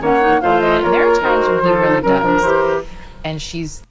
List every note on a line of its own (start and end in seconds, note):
0.00 0.41 A#3
0.00 0.20 C#4
0.00 0.41 C#5
0.00 0.41 F#5
0.20 0.40 D#4
0.41 0.83 A3
0.41 1.21 F4
0.41 0.82 C5
0.41 0.60 F5
0.60 0.80 D#5
0.82 1.20 A#3
0.82 1.62 A#4
0.82 1.22 C#5
1.20 1.60 D#3
1.20 1.63 F#4
1.20 2.02 C5
1.61 2.01 F3
1.61 1.82 F4
1.61 2.02 A4
1.82 2.01 D#4
2.01 2.22 F#3
2.01 2.21 C#4
2.01 2.40 A#4
2.01 2.82 A#4
2.21 2.42 F3
2.21 2.42 D4
2.40 2.82 E3
2.40 2.84 G4
2.40 2.80 C5